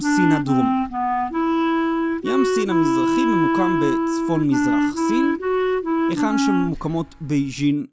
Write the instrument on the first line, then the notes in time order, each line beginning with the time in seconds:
clarinet
0.00 D4
0.43 C4
0.89 B3
1.30 E4
2.22 F#4
2.66 E4
4.48 D4
4.93 E4
5.38 F#4
5.82 E4
6.14 D4
6.25 C#4